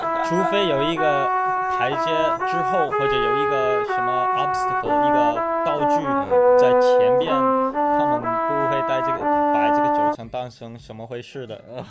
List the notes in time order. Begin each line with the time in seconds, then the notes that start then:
0.01 E4
0.96 F#4
1.91 E4
2.39 F#4
2.91 G#4
3.88 F#4
4.87 D4
5.35 E4
5.78 D4
6.02 C#4
6.29 B3
7.28 C4
7.73 D4
8.23 E4
9.20 D4